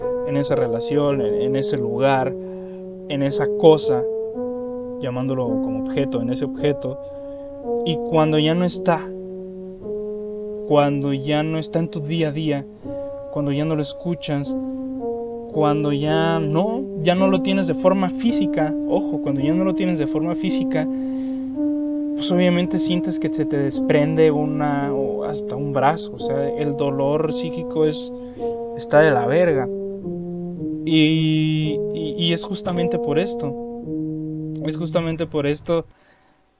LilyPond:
\new Staff \with { instrumentName = "tuba" } { \time 4/4 \tempo 4 = 55 b8 ais8 gis4 fis4 gis8 a8 | b4 c'4 cis'4 ais4 | fis4 gis2~ gis8. cis'16~ | cis'4~ cis'16 c'8 ais8 gis8 g4 c'16~ |
c'8. d'4 dis'4 c'4 d'16~ | d'8. dis'4 c'4 gis4~ gis16 | ais4 b4 ais8 gis8 g8 f8 | dis4 gis4 ais4 dis4 | }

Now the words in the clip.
en esa relación, en, ese lugar, en esa cosa, llamándolo como objeto, en ese objeto, y cuando ya no está, cuando ya no está en tu día a día, cuando ya no lo escuchas, cuando ya no, ya no lo tienes de forma física, ojo, cuando ya no lo tienes de forma física, pues obviamente sientes que se te desprende una o hasta un brazo, o sea, el dolor psíquico es está de la verga. Y, y, es justamente por esto, es justamente por esto